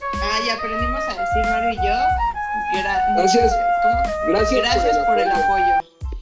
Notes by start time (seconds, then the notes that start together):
0.00 C#5
0.57 D#5
1.16 F5
1.75 F#5
2.17 A#5
2.34 G#5
2.92 F#5
3.50 F5
4.06 D#5
4.67 F5
5.25 G5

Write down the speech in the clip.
Ah, y aprendimos a decir Mario y yo. gracias. ¿Cómo? Gracias, gracias por el apoyo.